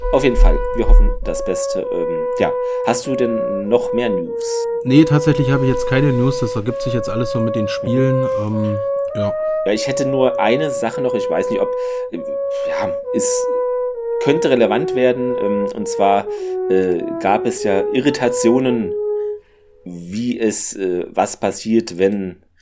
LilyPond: \new Staff \with { instrumentName = "horn" } { \time 4/4 \tempo 4 = 99 b'2 cis''4 b'4~ | b'4 cis''4 b'4 ais'4 | b'2. cis''4~ | cis''4 c''4 cis''4 dis''4 |
cis''2 b'2 | cis''4. b'4. ais'4 | fis'4 b'4 ais'8. gis'16 fis'4 | e'8 fis'8 gis'8. a'16 b'8. a'16 gis'4 | }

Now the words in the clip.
Auf jeden Fall, wir hoffen das Beste. Ähm, ja, hast du denn noch mehr News? Nee, tatsächlich habe ich jetzt keine News. Das ergibt sich jetzt alles so mit den Spielen. Mhm. Ähm, ja. Ja, ich hätte nur eine Sache noch, ich weiß nicht, ob, äh, ja, ist, könnte relevant werden, ähm, und zwar äh, gab es ja Irritationen, wie es, äh, was passiert, wenn,